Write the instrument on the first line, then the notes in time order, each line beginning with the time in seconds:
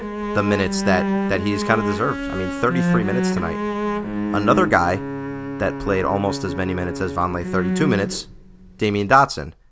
cello
0.00 G#3
0.64 G3
1.35 G#3
1.99 C#4
2.68 F3
3.02 F#3
3.39 G#3
4.03 G#2
4.71 C#3
7.43 F#3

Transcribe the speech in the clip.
the minutes that that he's kind of deserved. I mean, 33 minutes tonight. Another guy that played almost as many minutes as Vonleh, 32 minutes, Damyean Dotson.